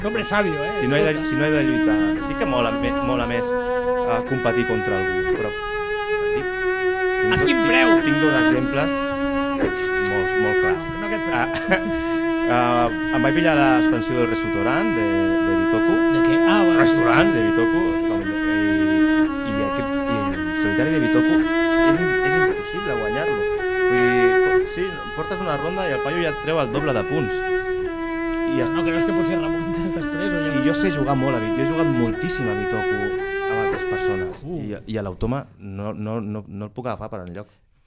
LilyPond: \new Staff \with { instrumentName = "cello" } { \time 4/4 \tempo 4 = 56 gis'4 dis'4 cis'4 b4 | fis'4 gis'4 fis'4 e'8 dis'8 | cis'4 fis'4 e'2 | dis'4 e'2.~ |
e'4 dis'4 cis'4 dis'4 | e'8 fis'8 gis'4 fis'4 gis'4~ | gis'4 fis'4 e'2 | d'4 e'4 fis'4 g'8 fis'8 | }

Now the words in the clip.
Un hombre sabio, eh? Si no, he de, si no he de lluitar... Sí que mola, me, mola més uh, competir contra algú, però et dic... Tinc A quin tinc, preu? Tinc dos exemples molt, molt clars. No, no aquest preu. Ah, uh, em vaig pillar l'expansió del restaurant de, de Bitoku. De què? Ah, vale. Restaurant de Bitoku. Com de, i, i, aquest, I el solitari de Bitoku és, és impossible guanyar-lo. Vull dir, sí, portes una ronda i el paio ja et treu el doble de punts. I, Però no creus que potser remuntes després? O ja... i jo sé jugar molt a Bitoku. Jo he jugat moltíssim a Bitoku amb altres persones. Uh. I, I a l'automa no, no, no, no el puc agafar per enlloc.